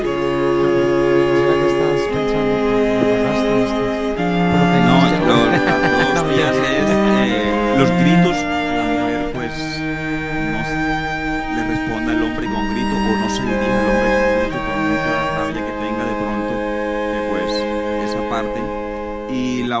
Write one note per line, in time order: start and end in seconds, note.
0.00 2.06 C#3
0.00 2.07 F4
0.00 5.19 G#4
0.00 2.12 C#5
2.06 4.13 G#3
2.06 4.15 C4
2.12 4.16 D#5
4.16 5.20 F3
4.16 6.23 D4
4.16 5.20 F5
5.20 6.19 B3
5.20 7.27 G4
5.20 6.23 G5
6.19 6.71 C4
6.19 7.27 D#5
6.26 8.29 D#4
6.78 7.29 G3
7.27 7.77 G#3
7.27 8.31 C5
7.27 9.34 F5
7.77 8.29 F3
8.29 9.34 A#3
8.29 9.32 D4
8.29 13.47 A#4
9.33 11.39 D#3
9.33 19.67 D#4
9.33 12.44 G5
11.39 12.42 D#4
12.44 14.49 G3
12.44 13.46 A#5
13.46 14.50 C5
13.46 14.49 G#5
14.49 15.53 D#3
14.49 15.54 C#5
14.49 15.53 G5
15.53 19.67 G#3
15.53 19.67 C5
15.53 19.67 G#5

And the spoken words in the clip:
iglesia. Amén. ¿No será que estás pensando que la embarraste y estás... Por lo que No, lo- las dos No, mías es eh, los gritos que la mujer pues no le responda al hombre con grito o no se dirija al hombre con grito por mucha rabia que tenga de pronto, que pues esa parte. Y la